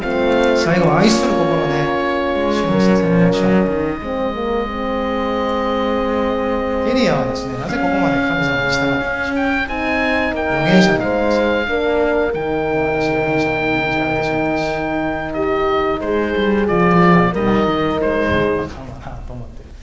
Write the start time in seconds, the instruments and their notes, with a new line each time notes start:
0.00 cello A3, horn C4 F4, oboe F5
0.67 cello A#3, horn C#4, oboe C#5
2.34 cello G#3
2.67 cello F#3, horn A#4
3.01 cello F3
3.32 cello F#3, oboe D#5
3.67 cello D#3
4.01 cello G#3, horn C4 G#4
4.34 horn A#3
4.66 horn C4
7.67 horn C#4, cello C#4, oboe F5
8.36 cello C#3
9.01 cello C#4
9.35 oboe G5
9.67 cello C4, horn D#4, oboe G#5
10.32 cello A#3, horn A#4, oboe G5
10.69 horn G4
10.99 cello G#3, horn C5, oboe F5
11.66 cello A#3, horn D4 A#4
12.33 cello D#3, horn D#4, oboe G5
15.33 horn G4, oboe D#5
16.00 cello G#3, horn G#4, oboe C5
16.36 cello G3
16.67 cello F3, horn F4, oboe D5
17.32 cello G3, horn D#4 A#4, oboe D#5
17.66 cello D#3
18.01 cello G#3, oboe C5
18.36 horn G#4